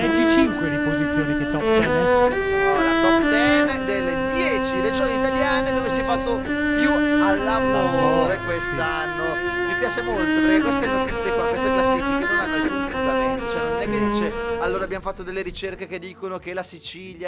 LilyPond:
\new Staff \with { instrumentName = "cello" } { \time 4/4 \tempo 4 = 130 e'4 d'2~ d'8 a8 | b4 g'4 e'4 d'4 | c'1~ | c'2 d'2 |
c'2 f'2~ | f'2 dis'4 cis'8 c'8 | ais4 c'4 cis'8 f'8 dis'8 cis'8 | c'4 ais4 gis4 ais4 | }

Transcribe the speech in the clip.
leggi 5 di posizioni che top 10 è? No, la top 10 delle 10 regioni italiane dove si è fatto più all'amore L'amore, quest'anno. Mi piace molto perché queste notizie qua, queste classifiche non hanno alcun fondamento. Cioè, non è che dice allora abbiamo fatto delle ricerche che dicono che la Sicilia